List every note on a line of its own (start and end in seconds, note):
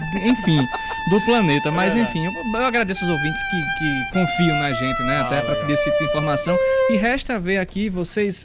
0.00 2.94 A5
2.94 4.11 G5
4.13 4.70 F5
4.70 5.29 E5
5.32 6.45 D5
6.45 7.04 C5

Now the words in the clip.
enfim, do planeta. Mas É. enfim, eu, eu agradeço os ouvintes que, que confiam na gente, né? Ah, até pra legal. pedir esse tipo de informação. E resta ver aqui, vocês